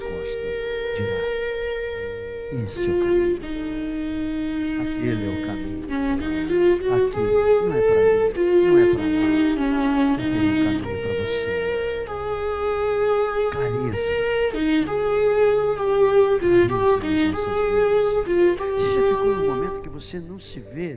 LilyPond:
\new Staff \with { instrumentName = "viola" } { \time 4/4 \tempo 4 = 97 ais'1~ | ais'8 f'4 dis'2~ dis'8~ | dis'4. cis'8 dis'8 f'8 fis'8 gis'8~ | gis'8 a'4 f'4 dis'4 cis'8~ |
cis'8 dis'4 ais'2 gis'8~ | gis'2~ gis'8 ais'4 dis'8 | gis'4. g'4 f'8 g'8 dis'8 | gis'4. f'8 g'2 | }